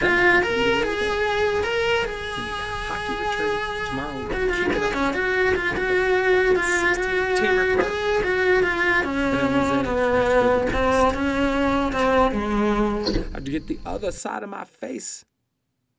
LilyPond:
\new Staff \with { instrumentName = "cello" } { \time 4/4 \tempo 4 = 146 f'4 ais'4 gis'2 | ais'4 gis'2.~ | gis'2~ gis'8 fis'8 f'8 gis'8 | cis'8 fis'4 f'8 fis'2 |
f'4 fis'2 gis'4 | fis'4 f'4 cis'2 | b2 c'4 cis'4~ | cis'4 c'4 gis2 | }